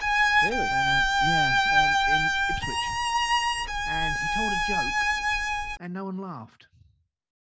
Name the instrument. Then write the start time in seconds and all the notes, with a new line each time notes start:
violin
0.00 G#5
0.51 G5
2.61 A#5
3.67 G#5